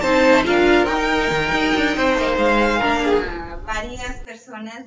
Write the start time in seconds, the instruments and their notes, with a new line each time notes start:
0.00 cello C4, viola D#4, violin C5 A5
0.44 cello D4, viola F4, violin A#4 F5
0.85 cello D#4, viola D#4, violin G5
1.30 cello D#3
1.51 cello D#4
1.76 cello D4
1.96 cello C4, violin C5
2.17 cello A#3
2.37 cello G#3, violin F5
2.78 cello A#3, viola D4, violin A#4
3.04 violin G#4